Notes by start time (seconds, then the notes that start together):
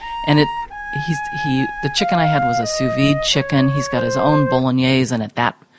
0.00 A#5
0.70 G#5
1.98 F5
2.62 D#5
3.31 C#5
3.95 C5